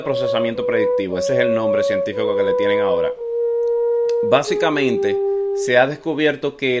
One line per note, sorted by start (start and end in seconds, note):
0.00 0.52 C#5
0.54 1.06 B4
1.09 2.12 C#5
2.12 3.16 B4
3.17 4.43 A#4
4.43 4.70 G#4
4.71 5.76 G4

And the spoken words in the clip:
procesamiento predictivo, ese es el nombre científico que le tienen ahora. Básicamente, se ha descubierto que